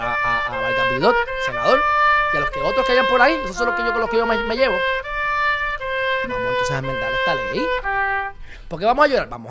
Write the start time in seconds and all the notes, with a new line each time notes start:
0.00 D5
0.52 C5
1.00 A#4
1.26 C5
1.51 D5
2.51 C5
3.55 F4
4.05 A#4
4.56 C5
5.03 D5
5.79 C5
6.28 B4
6.83 C5
7.56 B4
7.82 G4